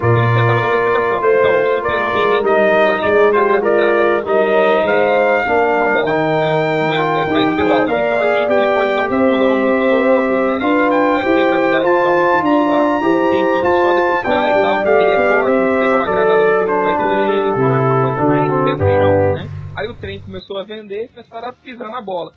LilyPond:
<<
  \new Staff \with { instrumentName = "trumpet" } { \time 4/4 \tempo 4 = 99 d''2 c''4 d''4 | dis''4 d''8 c''8 d''4 dis''4 | f''2 g''2~ | g''4 f''4 g''4 e''4~ |
e''4. f''8 g''4. a''8~ | a''8 ais''2 a''4 g''8~ | g''8 f''4 e''4 d''4 c''8 | b'8 a'2~ a'8 g'4 | }
  \new Staff \with { instrumentName = "horn" } { \time 4/4 ais'2 c''4 ais'4~ | ais'4 gis'8 g'8 f'4 ais'4 | c''4 ais'2.~ | ais'8 c''8 d''2 c''4~ |
c''4. b'4 c''4.~ | c''8 d''4 c''2 d''8~ | d''4. c''4 a'4. | g'2 fis'4 d'4 | }
  \new Staff \with { instrumentName = "trombone" } { \time 4/4 f'1 | dis'4. f'8 ais'4 dis'4~ | dis'4 d'4 dis'4. f'8 | g'8 gis'8 ais'8 gis'8 g'2~ |
g'4. f'4 g'4 f'8~ | f'4. g'4 f'4 d'8~ | d'8 g'2 a'4 d'8~ | d'4 e'4 d'8 c'8 b4 | }
  \new Staff \with { instrumentName = "tuba" } { \time 4/4 ais,4 ais4 a4 ais8 gis8 | g4 gis2 g4 | gis4 ais4 dis2 | dis'4 ais4 b4 c'4~ |
c'4. d'4 e'4 f'8~ | f'8 d'4 e'4 f'4 b8 | g8 a8 b8 c'4 fis4. | g4 c4 d4 g,4 | }
>>